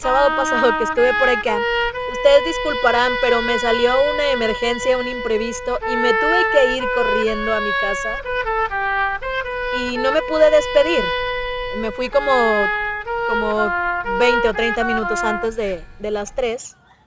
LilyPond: \new Staff \with { instrumentName = "oboe" } { \time 4/4 \tempo 4 = 124 dis'2 gis'4 ais'4 | b'1~ | b'1 | a'2 b'4 cis''4~ |
cis''4 b'8 a'8 g'4 c''8 b'8~ | b'8 a'8 b'2.~ | b'4 gis'2 ais'4 | f'4 ais'4 gis'8 fis'8 f'4 | }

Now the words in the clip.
sábado pasado que estuve por acá, ustedes disculparán, pero me salió una emergencia, un imprevisto y me tuve que ir corriendo a mi casa y no me pude despedir. Me fui como, como 20 o 30 minutos antes de, de las 3,